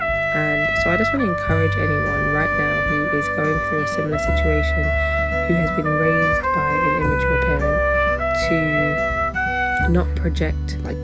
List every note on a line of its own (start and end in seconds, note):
0.00 1.17 E5
1.18 4.10 D5
4.11 5.83 E5
5.83 6.42 D5
6.42 7.00 C5
7.00 7.58 B4
7.60 8.18 D5
8.19 9.34 E5
9.34 9.92 F#5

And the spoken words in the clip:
and so I just want to encourage anyone right now who is going through a similar situation, who has been raised by an immature parent, to not project, like,